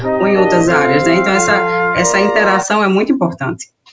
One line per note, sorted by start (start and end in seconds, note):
0.00 0.34 C4
0.00 0.34 D#4
0.00 0.66 G4
0.00 0.67 D#5
0.34 0.67 A#3
0.34 0.65 D4
0.65 1.01 A3
0.65 1.31 C4
0.65 0.99 F4
0.65 1.99 F5
0.99 1.32 G3
0.99 1.32 G4
1.32 1.98 F3
1.32 2.63 F4
1.32 1.97 A4
1.97 2.63 A#3
1.97 2.63 D5
1.97 2.63 A#5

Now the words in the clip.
ou em outras áreas, né, então essa, essa interação é muito importante.